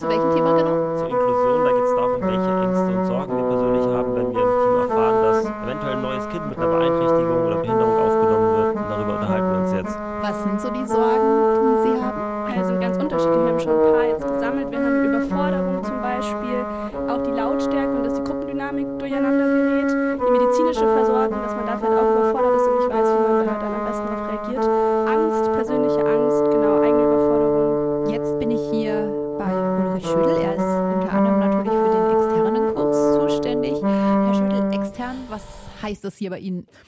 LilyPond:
\new Staff \with { instrumentName = "bassoon" } { \time 4/4 \tempo 4 = 55 e4 b4 fis4 b,4 | b8 a8 gis4 e4 a4 | gis8 fis8 gis4 a4 gis8 fis8 | e8 dis8 cis8 cis'8 fis8 gis4 cis8~ |
cis4. cis'4 b8 a8 gis8 | a8 b8 a8 gis4 a4 d8~ | d2. fis8 e8 | fis8 g8 a4 d4 g4 | }